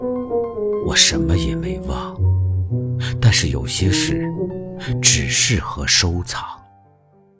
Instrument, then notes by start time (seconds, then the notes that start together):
tuba
0.00 B3
0.29 A#3
0.54 G#3
0.82 F#3
1.10 E3
1.63 F#3
2.16 F#2
2.70 B2
3.82 D#3
4.06 E3
4.36 F#3
4.86 B2